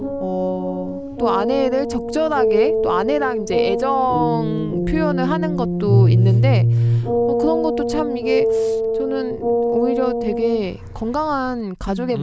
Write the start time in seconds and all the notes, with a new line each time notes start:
0.00 C#4
1.17 A#3
2.34 A3
3.49 A#3
4.11 D#3
4.71 F3
5.87 A#2
7.05 A#3
8.21 A3
9.41 A#3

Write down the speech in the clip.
어, 또 아내를 적절하게, 또 아내랑 이제 애정 표현을 하는 것도 있는데, 어, 그런 것도 참 이게 저는 오히려 되게 건강한 가족의 음.